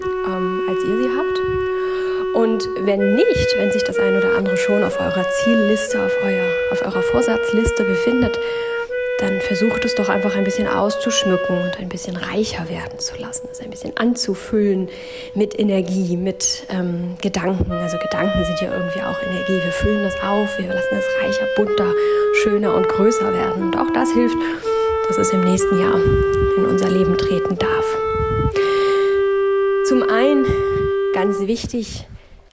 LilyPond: \new Staff \with { instrumentName = "clarinet" } { \time 4/4 \tempo 4 = 61 fis'2. b'4 | ais'8 b'8 cis''4 b'4 ais'4~ | ais'4 b'2 cis''4 | b'1~ |
b'2 dis''4 cis''4~ | cis''4 c''4 gis'4 a'4 | e'4 a'4 g'2 | a'4 g'2. | }